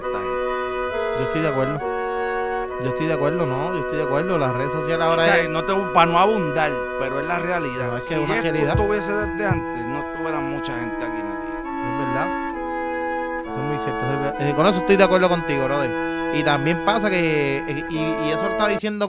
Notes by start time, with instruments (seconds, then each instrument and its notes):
0.00 bassoon B3, clarinet F#4, oboe B4, flute D#5
0.89 bassoon A#3, clarinet G#4, flute E5
1.37 bassoon G#3
1.76 bassoon A#3, clarinet F#4, oboe C#5, flute F#5
2.67 bassoon B3, oboe B4, flute D#5
8.05 bassoon E3, clarinet E4, flute G#5
9.89 bassoon E4
10.74 bassoon D#4
11.63 bassoon C#4, oboe C#5, flute A5
12.52 bassoon B3, oboe G#4, flute G#5
13.43 bassoon A3, oboe C#5, flute F#5
14.32 bassoon B3, clarinet D#4, oboe B4
15.20 bassoon E3, clarinet E4, flute G#5
17.92 bassoon A3, oboe C#5, flute E5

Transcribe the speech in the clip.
esta gente. Yo estoy de acuerdo. Yo estoy de acuerdo, no, yo estoy de acuerdo. Las redes sociales ahora O sea, es. no te, para no abundar, pero es la realidad. No, es que si es una esto realidad. estuviese desde antes, no estuviera mucha gente aquí metida. Eso es verdad. Eso es muy cierto. eso es eh, con eso estoy de acuerdo contigo, brother. Y también pasa que, eh, y, y eso lo estaba diciendo